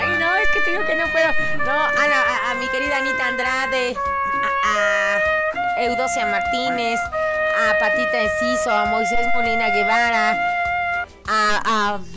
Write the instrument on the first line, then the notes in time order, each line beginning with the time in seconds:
trumpet
0.00 D5
0.78 D#5
1.58 D5
2.34 C5
3.95 C#5
4.73 D#5
5.54 F5
7.11 D#5
8.68 F5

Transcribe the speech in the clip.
Ay, no, es que te digo que no puedo. No, a mi querida Anita Andrade, a, a Eudocia Martínez, a Patita Enciso, a Moisés Molina Guevara, a,